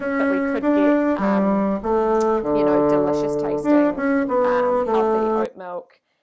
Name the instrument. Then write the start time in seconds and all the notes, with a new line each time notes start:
bassoon
0.00 C#4
0.61 D4
1.18 G3
1.82 A3
2.42 D3
3.62 D4
3.96 C#4
4.28 B3
4.85 A3